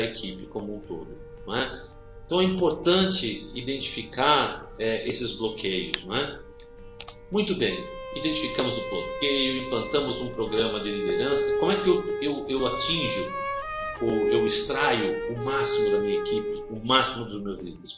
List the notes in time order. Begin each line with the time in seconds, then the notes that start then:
0.00 A#4
7.69 C5
10.46 G#4
12.58 C#5
12.95 C5
13.27 C#5
13.61 D#5
13.97 G#4
14.69 A#4
15.36 G#4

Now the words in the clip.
equipe como um todo. Né? Então é importante identificar é, esses bloqueios. Né? Muito bem, identificamos o bloqueio, implantamos um programa de liderança, como é que eu, eu, eu atinjo ou eu extraio o máximo da minha equipe, o máximo dos meus líderes?